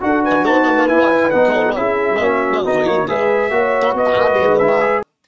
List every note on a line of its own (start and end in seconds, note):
0.00 0.45 D4
0.00 0.87 F#4
0.00 0.23 A4
0.00 0.24 F#5
0.23 0.44 B4
0.23 0.45 G#5
0.44 0.88 D#4
0.44 0.66 C5
0.44 0.87 A5
0.66 1.52 B4
0.87 1.31 E4
0.87 1.32 E4
0.87 1.30 G#5
1.30 1.77 B3
1.30 1.75 D#4
1.30 1.74 F#5
1.52 1.74 A4
1.75 2.19 C#4
1.75 2.19 E4
1.75 2.20 G#4
1.75 2.62 E5
2.19 2.62 A#3
2.19 2.63 C#4
2.19 3.07 F#4
2.63 2.86 B3
2.63 3.07 D#4
2.63 2.85 D#5
2.85 3.08 A#3
2.85 3.07 C#5
3.07 3.50 G#3
3.07 3.50 G#4
3.07 3.51 B4
3.07 3.96 E5
3.50 3.93 A#3
3.50 4.60 F#4
3.50 3.95 C#5
3.93 4.15 B3
3.93 5.03 B4
3.93 4.58 D#5
4.16 4.38 A#3
4.39 5.03 G#3
4.58 4.80 E4
4.58 5.02 E5
4.80 5.02 G#4